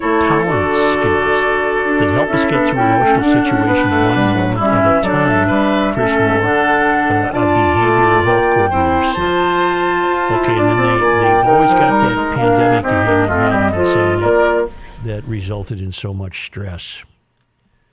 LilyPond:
<<
  \new Staff \with { instrumentName = "flute" } { \time 4/4 \tempo 4 = 131 cis''4 d''2.~ | d''4 e''4 g''4 fis''4~ | fis''2 e''4 d''8 e''8~ | e''2 fis''2 |
a''2 g''2 | a''1 | gis''8 g''4. ais''4 f''4 | dis''2. d''4 | }
  \new Staff \with { instrumentName = "oboe" } { \time 4/4 a'1~ | a'1 | b'2 e'4 a'4 | b'4 a'2. |
d''2. c''4~ | c''2. d''4~ | d''4 ais'2~ ais'8 gis'8 | g'4 f'8 g'8 a'4 ais'4 | }
  \new Staff \with { instrumentName = "clarinet" } { \time 4/4 e'4 fis'2.~ | fis'4 e'8 d'8 e'8 cis'8 d'4~ | d'2 cis'4 d'4~ | d'4 cis'4 d'2 |
f'2. e'4 | f'1~ | f'4 dis'2 d'4 | dis'8 d'8 c'4 f'2 | }
  \new Staff \with { instrumentName = "bassoon" } { \time 4/4 a4 d2. | d'4 cis'8 b8 cis'8 a8 d'8 cis'8 | b8 a8 g8 fis8 g8 e8 fis4 | g4 a4 d2 |
d'4 a4 ais4 c'4 | f2 f'8 e'8 d'8 c'8 | ais4 dis8 f8 g8 gis8 ais4 | c'8 ais8 a8 g8 f4 ais4 | }
>>